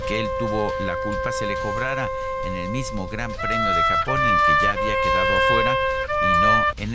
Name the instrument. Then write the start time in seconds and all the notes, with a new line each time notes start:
oboe
0.00 C5
3.37 E5
4.07 D5
4.74 C5
6.08 D5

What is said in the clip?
que él tuvo la culpa, se le cobrara en el mismo Gran Premio de Japón en el que ya había quedado afuera y no en